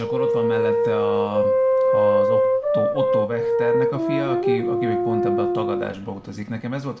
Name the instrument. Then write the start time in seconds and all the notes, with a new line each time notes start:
horn
0.00 A#4
1.31 C5
2.63 D5
2.95 C5
3.28 A#4
3.94 E4
4.25 F4
4.42 G4
4.58 F4